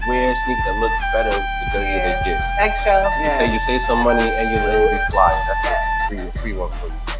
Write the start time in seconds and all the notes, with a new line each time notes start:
0.00 A5
1.00 G5
3.03 A5
4.08 G5
5.12 A5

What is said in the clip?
Wear sneakers that look better the dirtier Yeah. they get. Eggshell. You say you save some money and you let you be flying. That's a free free one for you.